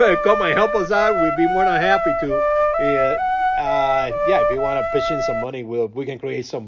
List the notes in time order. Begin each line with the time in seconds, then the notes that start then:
0.00 D5
0.92 E5
1.36 F#5
1.80 E5
2.29 D5
2.73 E5
3.17 F#5
3.64 E5
4.09 D5
4.56 E5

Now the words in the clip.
come and help us out, we'd be more than happy to. Uh, uh, yeah, if you want to pitch in some money, we'll we can create some